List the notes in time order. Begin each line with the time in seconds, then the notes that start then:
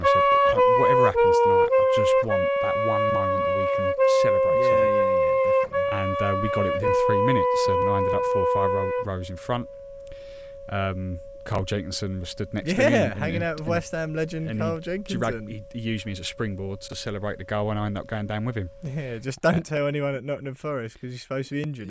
0.02 C#5
0.54 B4
1.13 A#4
1.68 C5
2.26 C#5
3.96 C5
5.70 C#5
6.80 B4
9.06 C#5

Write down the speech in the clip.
I said, "Oh, whatever happens tonight, I just want that one moment that we can celebrate. Yeah, something." yeah, yeah, definitely. and uh, we got it within three minutes, and I ended up four or five row, rows in front. Um, Carl Jenkinson was stood next to me. Yeah, hanging and- out with and West Ham legend and Carl he Jenkinson. he, he used me as a springboard to celebrate the goal, and I ended up going down with him. yeah, just don't tell anyone at Nottingham Forest because he's supposed to be injured.